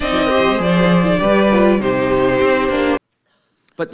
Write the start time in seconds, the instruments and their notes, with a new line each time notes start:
0.00 cello C4, viola D#4, violin D5 D#5
0.29 viola G4, violin C5
0.57 cello F3, viola G#4, violin D5
1.19 cello G3, viola G4, violin B4
1.52 viola F4
1.79 cello C3, viola D#4, violin G4 C5
2.40 cello C4
2.68 cello A#3, viola D4